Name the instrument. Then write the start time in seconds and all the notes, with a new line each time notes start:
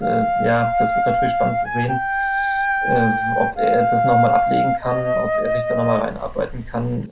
flute
0.00 F5
1.64 G#5
1.87 G5
3.55 F5
4.81 D#5